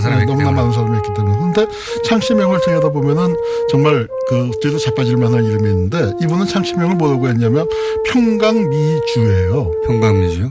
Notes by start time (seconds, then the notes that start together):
0.00 G#4
1.87 A#4
2.19 C5
2.96 A#4
4.08 C5
4.46 A4
5.90 F4
7.41 A4
8.15 A#4
9.63 A4